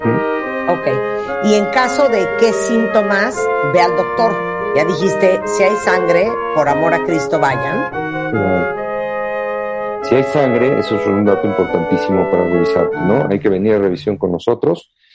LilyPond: <<
  \new Staff \with { instrumentName = "trumpet" } { \time 4/4 \tempo 4 = 144 dis''2. f''4~ | f''2 dis''2 | f''4 d''2. | dis''4 c''2 cis''4 |
dis''4 f''8 fis''8 gis''4 fis''4 | f''4 dis''2. | e''2. fis''4~ | fis''4 e''2 fis''4 | }
  \new Staff \with { instrumentName = "horn" } { \time 4/4 ais'4 c''2 cis''4~ | cis''1 | c''4 ais'2.~ | ais'4 gis'4 c''4 ais'4 |
gis'2 cis''8 c''8 ais'8 c''8 | cis''4 c''2. | cis''2 b'4 cis''4 | b'2 a'2 | }
  \new Staff \with { instrumentName = "trombone" } { \time 4/4 g'2 gis'2~ | gis'4 ais'2 gis'4 | f'1 | dis'4. f'8 fis'4 f'4 |
dis'4 cis'8 dis'8 f'4 fis'4 | gis'1~ | gis'2. fis'8 e'8 | d'2 cis'4 a4 | }
  \new Staff \with { instrumentName = "tuba" } { \time 4/4 dis'4 c'4 gis4 cis'4~ | cis'8 c'8 ais8 gis8 g4 gis4 | a4 ais4 f4 gis4 | g4 gis4 a4 ais4 |
c'4 cis'4 cis4 dis4 | f8 fis8 gis2. | cis'2 gis4 ais4 | b8 a8 g4 a4 d4 | }
>>